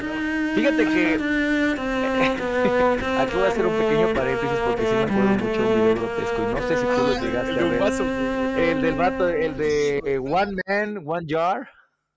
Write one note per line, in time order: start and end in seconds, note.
0.00 1.19 D#4
1.19 1.76 D4
1.76 2.36 C4
2.38 2.98 B3
3.00 3.28 C4
3.28 3.55 A#3
3.55 4.15 A3
4.18 4.77 A#3
4.77 5.07 A3
5.09 5.39 G3
5.40 5.96 A3
5.96 6.56 A#3
6.58 7.17 B3
7.17 9.57 C4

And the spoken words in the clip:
No, no, Fíjate que... Aquí voy a hacer un pequeño paréntesis porque sí me acuerdo mucho de un video grotesco y no sé si tú ah, lo llegaste el, a ver. Vaso, el del vato, el de One Man, One Jar.